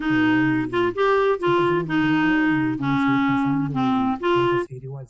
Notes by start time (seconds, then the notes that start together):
0.00 D#4
0.70 F4
0.95 G4
1.39 F4
1.86 D#4
2.78 C#4
3.71 C4
4.19 F4